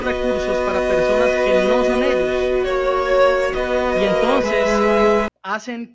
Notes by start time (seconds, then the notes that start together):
0.00 B3 F#4 B4 D#5
2.64 A#3 C#5
3.53 B3 B4 D#5
3.97 A#3
4.42 G#3 G#4 E5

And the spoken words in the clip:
recursos para personas que no son ellos y entonces hacen